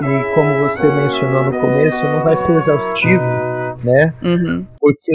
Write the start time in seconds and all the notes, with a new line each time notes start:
0.00 C#4 E4 G#4 E5
0.76 A#3 C#4 F#4 F#5
1.13 E5
1.51 B3 D#5
1.90 F#4 B4
2.25 F#3 C#5
2.65 E4 A#4
3.00 B2 D#4 F#4 B4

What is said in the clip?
e, como você mencionou no começo, não vai ser exaustivo, né? Uhum. Porque